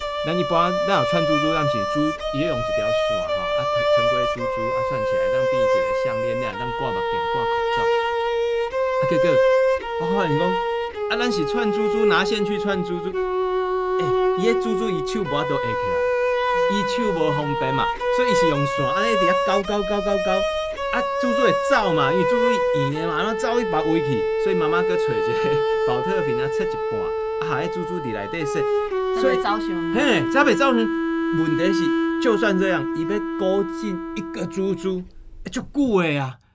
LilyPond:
\new Staff \with { instrumentName = "violin" } { \time 4/4 \tempo 4 = 55 d''2 dis''4 d''4 | c''2 ais'2 | c''4 ais'4 gis'2 | fis'2 b'2 |
ais'8 b'8 cis''4 dis''4 cis''4 | b'4 a'2.~ | a'2 gis'8 fis'8 e'4~ | e'1 | }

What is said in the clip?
咱一般咱有串珠珠，咱是珠伊用一条线吼，啊，成规珠珠啊串起来，当变一个项链，那当挂目镜、挂口罩，啊，结果我发现讲。啊，咱是串珠珠，拿线去串珠珠。诶、伊迄珠珠伊手无法度下起来，伊手无方便嘛，所以伊是用线安尼伫遐勾勾勾勾勾。啊，珠珠会走嘛，因为珠珠圆的嘛，然后走伊把围去，所以妈妈佫找一个 保特瓶啊，切一半，啊，下迄珠珠伫内底说，所以造成，嘿，才袂造成问题是，就算这样，伊要勾进一个珠珠，足久的啊，